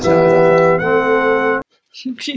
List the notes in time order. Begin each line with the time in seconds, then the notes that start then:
0.00 E3 B3 G4 E5
0.78 A3 C4 A4 F#5